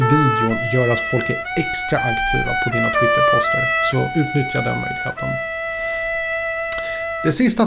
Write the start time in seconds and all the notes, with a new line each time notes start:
0.00 A4
0.49 E5
1.45 F#5
1.96 G5
2.45 F#5
2.71 E5
2.94 D5
3.43 E5
3.92 F#5
5.16 E5